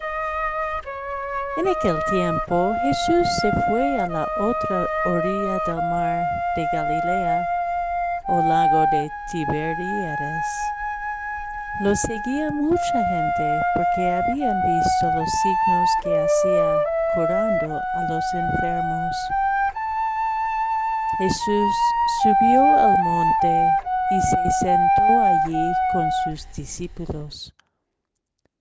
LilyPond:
\new Staff \with { instrumentName = "flute" } { \time 4/4 \tempo 4 = 73 dis''4 cis''4 dis''4 f''4~ | f''4 dis''2 f''4~ | f''2 g''4 gis''4~ | gis''2.~ gis''8 f''8~ |
f''4. fis''4 a''4 d''8~ | d''8 e''4 fis''2 g''8 | a''2 ais''4 g''4 | a''8 g''8 fis''4 g''4 fis''4 | }